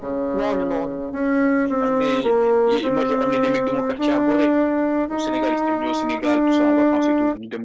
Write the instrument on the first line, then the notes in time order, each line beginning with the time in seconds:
bassoon
0.00 C#3
1.12 C#4
1.69 C4
2.23 A#3
2.81 C4
3.98 D4
5.08 D#4
6.22 D4